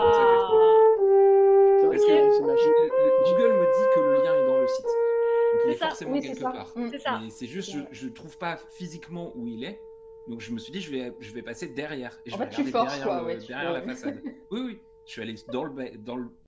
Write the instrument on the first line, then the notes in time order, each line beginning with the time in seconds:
horn
0.00 A#4
0.49 A4
0.97 G4
1.94 G#4
2.43 A#4
2.89 C5
4.83 A#4
5.80 A4